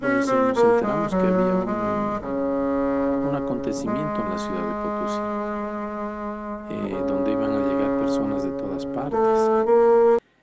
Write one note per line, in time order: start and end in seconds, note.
0.01 0.26 C#4
0.26 0.54 C4
0.55 0.82 A#3
0.82 1.09 G#3
1.10 1.65 F#3
1.65 2.20 G#3
2.21 3.85 C#3
3.85 6.87 G#3
6.90 9.10 C#3
9.11 9.65 A3
9.65 10.19 A#3